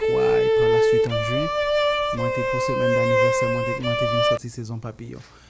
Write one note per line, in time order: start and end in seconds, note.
0.00 1.09 A4
1.10 2.16 D5
2.16 3.80 C5
3.83 4.37 D5